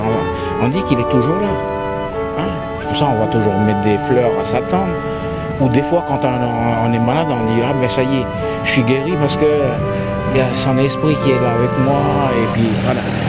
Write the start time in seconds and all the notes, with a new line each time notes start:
0.00 F#3 C#4 A4
0.37 G#4
0.71 B3 D4 F#4 D5
1.06 A3
1.42 G3 B4 E5
2.11 A3 C#4 A4
2.81 D3 D4 F#5
3.17 E3
3.50 F#3
3.88 D3
4.21 A3 C#4 E5
5.56 D4 F#5
6.31 C#4
7.00 B3 B4
7.35 A3
7.69 G3 E5
8.39 A3 C#4 A4
9.08 D3 F#4 D5
9.78 G3 G4 B4
10.49 C4 C5 E5
10.83 D5
11.18 F3 A4
11.88 G3 G4 B4
12.21 F4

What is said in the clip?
on dit qu'il est toujours là. Hein? Pour ça on va toujours mettre des fleurs à sa tombe. Ou des fois, quand on, on est malade, on dit Ah ben ça y est, je suis guéri parce que il y a son esprit qui est là avec moi. Et puis voilà.